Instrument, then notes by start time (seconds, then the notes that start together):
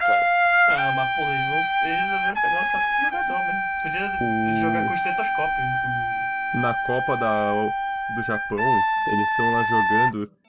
trumpet
0.00 F5
0.76 G5
2.34 G#5
3.11 G5
8.57 A5